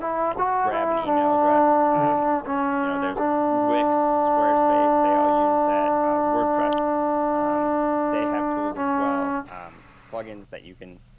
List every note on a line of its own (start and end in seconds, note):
0.00 0.35 E4
0.38 0.72 F#4
0.72 1.05 E4
1.05 2.45 D4
2.46 3.16 C#4
3.18 8.75 D4
8.75 9.45 C#4